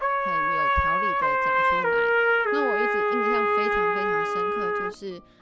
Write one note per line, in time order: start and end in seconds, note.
0.00 1.22 C#5
1.22 1.84 C5
1.84 2.45 A#4
2.45 4.93 G#4